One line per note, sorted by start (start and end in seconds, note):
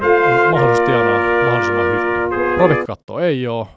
0.00 0.55 A3
0.00 2.86 F4
0.00 0.54 C5
0.00 0.56 F5
0.54 2.32 A#3
0.54 2.31 A#4
0.54 2.30 D5
2.30 2.86 B3
2.30 2.86 G#4
2.30 2.57 C5
2.58 2.85 D5